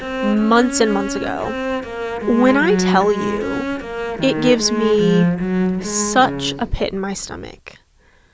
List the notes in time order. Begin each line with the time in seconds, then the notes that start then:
0.00 C4
0.37 C#4
1.44 C4
1.83 A#3
2.20 G#3
2.60 F#3
3.02 G#3
3.41 C#4
3.80 A#3
4.19 D#3
4.58 G#3
4.98 F3
5.39 F#3
5.83 G#3
6.19 C#3